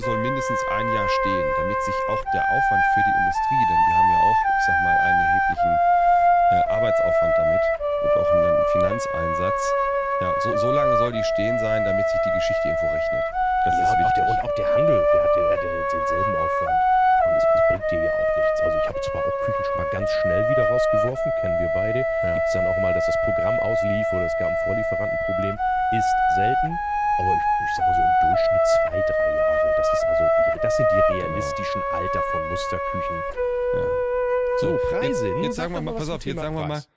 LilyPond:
\new Staff \with { instrumentName = "flute" } { \time 4/4 \tempo 4 = 54 c''2 g''4 a''4 | g''4 f''4 e''4 d''4 | cis''4. d''8 e''2 | fis''4 d''4 cis''4 fis''8 e''8 |
dis''4 cis''4 dis''4 e''4~ | e''2. fis''4 | gis''4 fis''8 e''8 dis''4 e''8 dis''8 | cis''2 b'2 | }